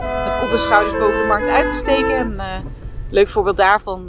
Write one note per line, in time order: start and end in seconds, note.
0.00 0.92 G#3
0.00 0.45 B3
0.00 0.91 B4
0.00 0.46 E5
0.47 1.37 E4
0.47 0.92 D5
0.92 1.37 A3
0.92 1.36 A4
0.92 1.37 C5
1.36 1.82 B3
1.36 1.82 D4
1.36 1.82 G#4
1.36 1.84 B4
1.83 2.29 C4
1.83 2.30 E4
1.83 2.29 A4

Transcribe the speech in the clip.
met kop en schouders boven de markt uit te steken. En leuk voorbeeld daarvan.